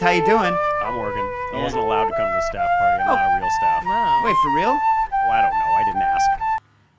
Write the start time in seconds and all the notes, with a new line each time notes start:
0.00 A4
0.42 D5
0.84 B4
1.72 A4
2.10 E5
2.56 F5
2.97 G5
3.40 A5
3.85 A#5
4.25 C6
4.46 A#5
4.65 A5
5.11 G5
5.50 A5
5.94 G5
6.39 A5